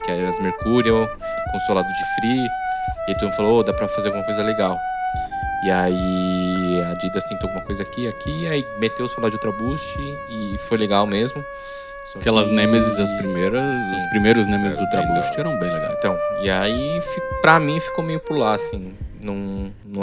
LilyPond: \new Staff \with { instrumentName = "flute" } { \time 4/4 \tempo 4 = 102 a'4 d''4 e''8 fis''8 g''4 | fis''4 e''4 d''4 e''4 | fis''4 g''4 e''2~ | e''4 cis''2.~ |
cis''1~ | cis''4 d''4 e''8 c''8 g''4~ | g''4 f''4 dis''4 d''4 | dis''8 d''8 c''2 ais'4 | }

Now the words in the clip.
que era as Mercurial, com solado de free. E aí todo mundo falou, oh, dá pra fazer alguma coisa legal. E aí a Adidas tentou alguma coisa aqui, aqui, aí meteu o solado de Ultra Boost e foi legal mesmo. Só Aquelas que- Nemesis, as primeiras, Sim. os primeiros Nemesis Era Ultra bem da Boost eram bem legais. Então, e aí, pra mim, ficou meio por lá, assim. Não, não